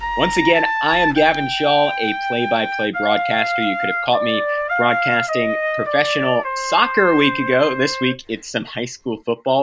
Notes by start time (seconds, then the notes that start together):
0.00 A#5
0.54 A5
1.14 G5
2.93 F5
4.12 D5
4.69 F5
5.28 D#5
5.85 D5
6.44 C5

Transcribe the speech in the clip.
Once again, I am Gavin Shaw, a play by play broadcaster. You could have caught me broadcasting professional soccer a week ago. This week, it's some high school football.